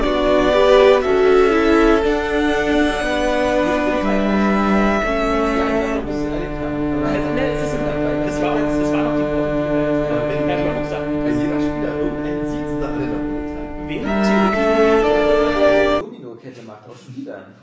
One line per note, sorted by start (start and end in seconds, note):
0.00 1.04 B3
0.00 0.53 D4
0.00 0.53 F#4
0.00 1.00 D5
0.53 1.01 G4
0.53 1.02 B4
1.01 2.04 C#4
1.01 1.50 F#4
1.01 3.02 A4
1.01 2.01 E5
1.50 2.00 E4
2.03 5.03 D4
2.03 3.00 D4
2.03 4.04 F#5
3.00 4.00 B3
3.00 5.03 B4
4.01 5.01 G3
4.01 6.01 E5
5.03 6.03 A3
5.03 6.04 C#4
5.03 14.02 A4
6.01 14.03 D3
6.01 14.55 D4
6.01 14.01 F#5
14.02 14.53 G3
14.02 14.52 A#4
14.02 15.03 E5
14.53 15.02 A3
14.53 15.02 C#4
14.53 15.53 A4
15.02 16.01 A#3
15.02 16.01 D4
15.02 16.01 D5
15.53 16.01 G4